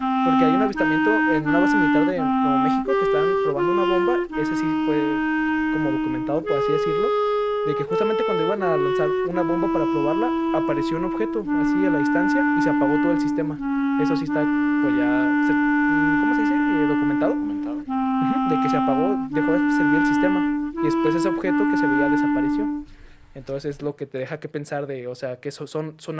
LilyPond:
\new Staff \with { instrumentName = "clarinet" } { \time 4/4 \tempo 4 = 84 c'4 dis'4 d'4 c'4 | g'4 f'4 dis'2~ | dis'4 gis'2 a'4 | fis'4 e'2. |
d'2. cis'4 | d'1~ | d'4 c'2 d'4~ | d'4 e'4 d'2 | }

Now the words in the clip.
Porque hay un avistamiento en una base militar de Nuevo México que estaban probando una bomba, ese sí fue como documentado, por así decirlo, de que justamente cuando iban a lanzar una bomba para probarla, apareció un objeto así a la distancia y se apagó todo el sistema. Eso sí está, pues ya, mm, ¿cómo se dice? Eh, documentado. ¿Documentado? De que se apagó, dejó de servir el sistema. Y después ese objeto que se veía desapareció. Entonces es lo que te deja que pensar de, o sea, que so- son, son